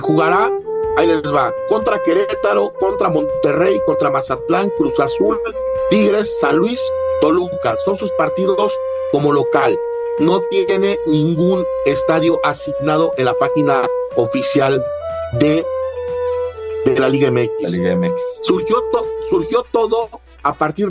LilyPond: \new Staff \with { instrumentName = "horn" } { \time 4/4 \tempo 4 = 98 g'4 a'4 c''2~ | c''8 b'8 c''2 ais'4~ | ais'4 c''4 ais'4 c''4 | cis''4 c''2 ais'4~ |
ais'2~ ais'8 c''4.~ | c''8 cis''4 b'4. cis''4 | d''8 e''8 d''8 c''8 b'4 a'4~ | a'4 b'4 a'2 | }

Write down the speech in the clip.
jugará Ahí les va. Contra Querétaro, contra Monterrey, contra Mazatlán, Cruz Azul, Tigres, San Luis, Toluca. Son sus partidos como local. No tiene ningún estadio asignado en la página oficial de, de la Liga MX. La Liga MX. Surgió, surgió todo a partir